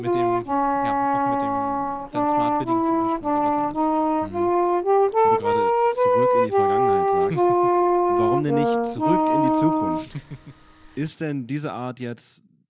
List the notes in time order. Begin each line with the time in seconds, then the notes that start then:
0.00 F4
0.42 C#4
2.10 D4
2.63 E4
3.20 D4
3.72 D#4
4.29 F4
4.82 G4
5.12 A4
5.41 A#4
5.94 B4
6.47 G4
7.31 F4
8.44 A#3
8.96 D#4